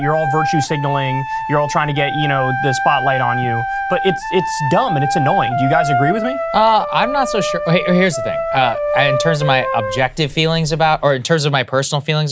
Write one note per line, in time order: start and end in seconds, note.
0.00 0.65 G5
0.67 1.94 A5
1.94 4.20 G5
4.20 4.84 A5
4.86 5.50 G5
5.50 6.12 F5
6.12 6.77 E5
6.78 8.07 D5
8.11 8.73 E5
8.73 9.37 D5
9.39 10.04 C5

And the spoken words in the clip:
You're all virtue signaling. You're all trying to get, you know, the spotlight on you. But it's it's dumb and it's annoying. Do you guys agree with me? Uh, I'm not so sure. Hey, here's the thing. Uh, in terms of my objective feelings about, or in terms of my personal feelings